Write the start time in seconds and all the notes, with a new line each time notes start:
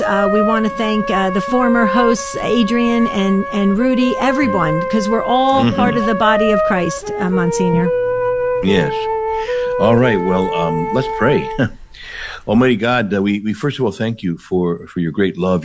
0.00 D#5
0.54 C#5
1.60 C5
2.15 C#5
3.78 C5
5.69 C#5
6.21 D#5
6.72 C#5
7.02 G#4
7.30 A#4
7.83 B4
8.66 A4
9.45 B4
10.01 A4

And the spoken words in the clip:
Uh, we want to thank uh, the former hosts, Adrian and, and Rudy, everyone, because mm. we're all mm-hmm. part of the body of Christ, uh, Monsignor. Yes. All right. Well, um, let's pray. Almighty God, uh, we, we first of all thank you for, for your great love,